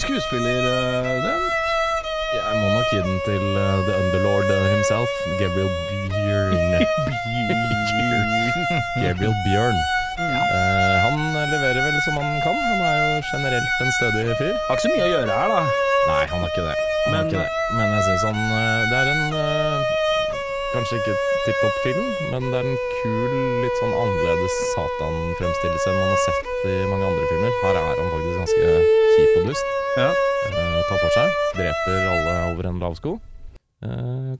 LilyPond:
\new Staff \with { instrumentName = "violin" } { \time 4/4 \tempo 4 = 59 dis''4 e''4 dis''4 cis''4~ | cis''2 dis''4 f''4~ | f''4 fis''4 f''4 fis''4 | f''4 fis''4 dis''4 cis''4 |
dis''4 e''4 fis''4 dis''4 | cis''2 b'2~ | b'4 cis''4 b'2 | a'4 cis''4 d''4 e''4 | }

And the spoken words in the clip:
skuespiller, uh, Audun? Jeg må nok gi den til uh, the underlord uh, himself, Gabriel Bjørn. Gabriel Bjørn. Ja. Uh, han leverer vel som han kan. Han er jo generelt en stødig fyr. Har ikke så mye å gjøre her, da. Nei, han har ikke det. Han Men- har ikke det. men jeg syns han eh, Det er en eh, Kanskje ikke tipp topp film, men det er en kul, litt sånn annerledes Satan-fremstillelse enn man har sett i mange andre filmer. Her er han faktisk ganske kjip og dust. Ja. Eh, tar for seg. Dreper alle over en lav sko. Uh,